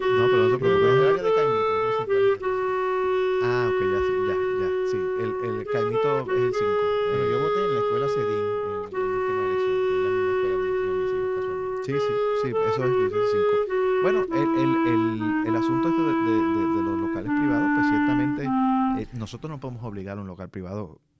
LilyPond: \new Staff \with { instrumentName = "clarinet" } { \time 4/4 \tempo 4 = 101 fis'4 g'4 a'4. g'8 | fis'1~ | fis'4. gis'8 a'8 fis'8 gis'4~ | gis'2. fis'4~ |
fis'1 | gis'4 a'8 fis'8 gis'4 fis'4 | e'4. dis'8 e'2~ | e'4 d'2 c'4 | }